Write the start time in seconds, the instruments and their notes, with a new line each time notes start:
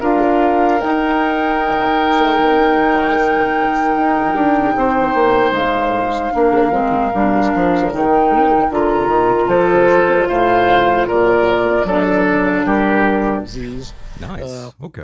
0.00 bassoon D4, clarinet F4, oboe A#4, flute F5
0.80 bassoon D#4, clarinet D#4, flute G5
2.38 bassoon D#3
3.96 bassoon D#4
4.34 bassoon D4
4.76 bassoon C4, oboe C5
5.14 bassoon A#3
5.51 bassoon G#3, flute F5
6.32 bassoon A#3, clarinet D4, oboe A#4
6.71 bassoon G#3, clarinet C4
7.14 bassoon G3, clarinet D4
7.54 bassoon F3
7.91 bassoon D#3, clarinet D#4, flute G5
8.70 bassoon D3, clarinet F4, flute A#5
9.07 bassoon D#3
9.48 bassoon F3, oboe A4, flute C5
10.27 bassoon A2, oboe C5, flute F5
11.07 bassoon A#2, oboe A#4, flute D5
11.84 bassoon F#3, clarinet D4, oboe A4
12.65 bassoon G3, oboe G4, flute A#4